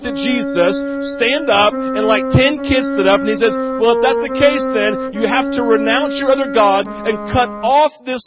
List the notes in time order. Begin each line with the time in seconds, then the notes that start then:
0.00 C#4
1.69 C4
2.54 C#4
3.41 C4
3.83 A#3
4.26 C4
5.13 C#4
6.83 G#3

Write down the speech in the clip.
to Jesus, stand up, and like ten kids stood up, and he says, well, if that's the case then, you have to renounce your other gods and cut off this